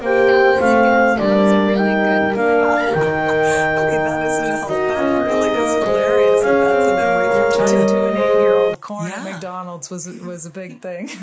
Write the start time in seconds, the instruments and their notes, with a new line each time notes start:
0.00 double bass A#3, horn G4 C5, clarinet G5
0.58 double bass A3, horn C4, clarinet F5
1.17 double bass G3, horn D4 A#4, clarinet D5
1.75 horn D#4, clarinet G5
2.34 double bass A#3, horn D4, clarinet F5
2.92 double bass D#3, horn D#4, clarinet G5
4.67 double bass D#4, horn F#4, clarinet D#5
4.96 double bass C#4, horn F4
5.25 double bass C4, horn D#4 G#4
5.53 double bass A#3, horn A#4
5.84 double bass G#3, horn G#4 C5
6.41 double bass C#4, horn C#5, clarinet F5
6.70 double bass C4
6.98 double bass A#3, horn A#4
7.31 double bass G#3
7.59 double bass G3, clarinet D#5
8.15 double bass G#3, horn G#4 C5